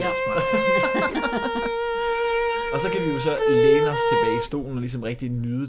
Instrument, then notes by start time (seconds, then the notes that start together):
violin
0.00 C5
1.14 A#4
3.37 A4
3.91 A#4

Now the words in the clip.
jeg har smagt. Og så kan vi jo så læne os tilbage i stolen og ligesom rigtig nyde